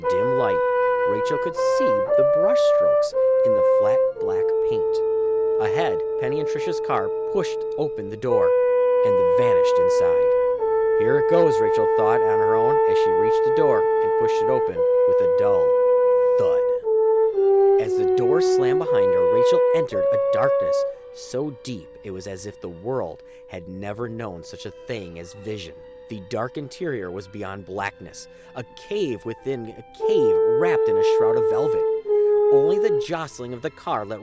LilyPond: \new Staff \with { instrumentName = "horn" } { \time 4/4 \tempo 4 = 58 b'4. c''8 d''4 c''4 | a'1 | b'2~ b'16 a'4.~ a'16~ | a'2~ a'16 b'4.~ b'16~ |
b'16 a'8 g'8 fis'4 b'4 cis''8.~ | cis''16 b'2.~ b'8.~ | b'1~ | b'4 a'2 gis'4 | }